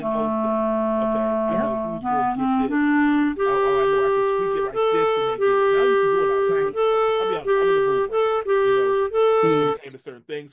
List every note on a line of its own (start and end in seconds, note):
0.00 2.01 A3
2.01 2.35 B3
2.35 2.68 C4
2.68 3.35 D4
3.36 4.71 G4
4.72 5.37 A4
5.37 6.72 G4
6.73 7.40 A4
7.44 8.09 G4
8.09 8.43 A4
8.45 9.10 G4
9.10 9.77 A4